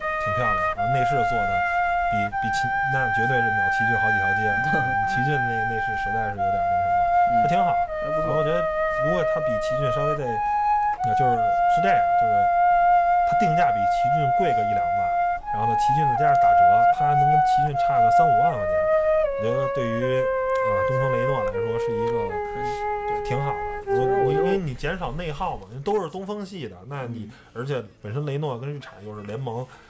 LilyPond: \new Staff \with { instrumentName = "flute" } { \time 4/4 \tempo 4 = 78 dis''4 f''2 g''4~ | g''1~ | g''16 f''2 dis''4.~ dis''16~ | dis''4~ dis''16 gis''4 fis''8 f''4~ f''16~ |
f''1 | gis''4 f''4 fis''4 f''4 | dis''4 cis''4 c''2 | ais'4 gis'2 g'4 | }